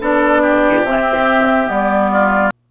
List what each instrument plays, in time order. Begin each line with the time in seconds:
0.00 bassoon B3, clarinet D4, oboe A4, flute D5
0.42 oboe G4
0.84 bassoon C4, clarinet C4, flute E5
1.65 bassoon G3, clarinet B3, flute D5
2.12 oboe F4